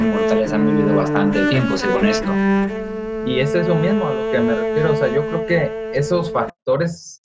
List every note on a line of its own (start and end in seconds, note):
0.00 0.44 A3
0.46 1.33 D3
1.33 1.55 D4
1.57 1.80 C#4
1.80 1.99 B3
1.99 2.22 A3
2.24 2.68 G3
2.68 6.48 A3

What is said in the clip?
inmortales han vivido bastante tiempo, según esto. Y es eso mismo a lo que me refiero, o sea, yo creo que esos factores